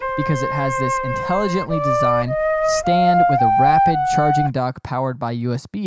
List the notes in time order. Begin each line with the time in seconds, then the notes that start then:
0.00 C5
1.68 D5
2.26 D#5
2.82 F5
3.37 G5
3.92 F#5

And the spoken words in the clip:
because it has this intelligently designed stand with a rapid charging dock powered by USB.